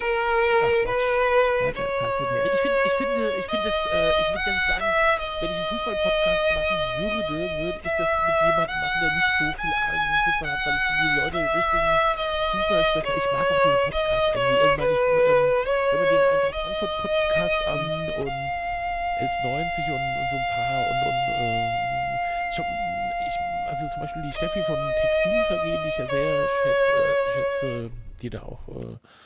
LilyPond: \new Staff \with { instrumentName = "violin" } { \time 4/4 \tempo 4 = 69 ais'4 b'4 cis''2 | dis''4 fis''8 e''8 dis''2~ | dis''4 e''4 fis''4 gis''4 | fis''4 e''4 dis''4 cis''4 |
dis''8 cis''8 b'4 cis''4 dis''4~ | dis''4 f''2.~ | f''1 | dis''2 cis''2 | }